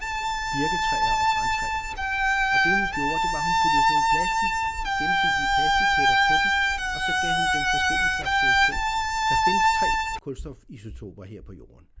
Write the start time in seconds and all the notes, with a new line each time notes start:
0.00 A5
1.96 G5
2.92 A5
4.84 G5
6.78 F#5
8.25 G5
8.71 A5